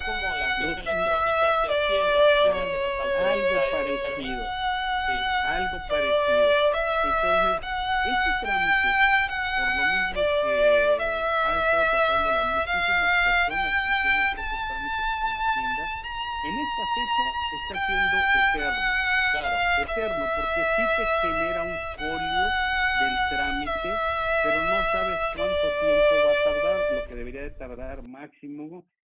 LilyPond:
\new Staff \with { instrumentName = "violin" } { \time 4/4 \tempo 4 = 71 fis''4 e''4 d''4 cis''4~ | cis''4 fis''2 d''4 | e''4 fis''4 g''4 fis''4 | d''4 e''2 f''4 |
g''4 a''2 ais''4~ | ais''4 g''4 fis''4 f''8 e''8~ | e''2 fis''2 | e''2 d''2 | }